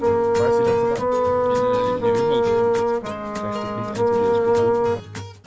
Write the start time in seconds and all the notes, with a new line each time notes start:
0.00 A#3
0.98 B3
2.00 A#3
3.02 G#3
3.96 A#3